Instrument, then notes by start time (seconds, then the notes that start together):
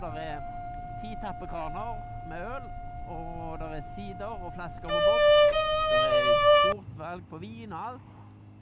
violin
0.00 F5
4.88 D5
5.52 D#5
6.11 D5